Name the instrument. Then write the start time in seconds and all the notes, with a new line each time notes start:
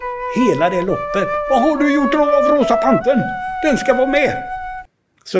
flute
0.00 B4
0.88 D5
1.74 C#5
2.15 D5
2.60 E5
3.00 F#5